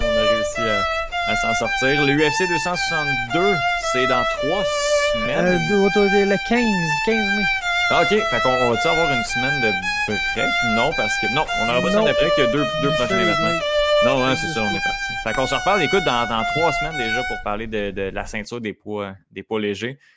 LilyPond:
\new Staff \with { instrumentName = "violin" } { \time 4/4 \tempo 4 = 110 d''4 e''4 f''4 g''4 | a''4 g''4 f''4 e''4 | d''2 g''2 | a''4 g''4 f''4 e''4 |
f''4 g''4 gis''8 g''8 f''4 | g''4 f''8 dis''8 d''4 dis''4 | e''4 d''4 g''2 | fis''2 f''4 fis''4 | }